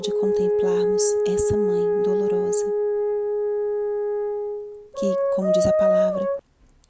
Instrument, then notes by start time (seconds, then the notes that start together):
horn
0.00 G#4
4.93 C#5
5.41 D#5
6.13 C#5